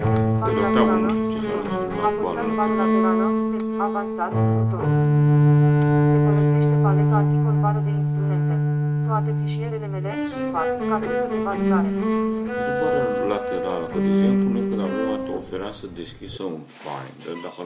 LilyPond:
\new Staff \with { instrumentName = "double bass" } { \time 4/4 \tempo 4 = 125 a,4 a2 gis8 fis8 | gis4 a2.~ | a4 a,4 d2~ | d1~ |
d1~ | d4 d'8 c'8 b8 a8 b8 a8 | g4 a4 b2~ | b4 g2 c'4 | }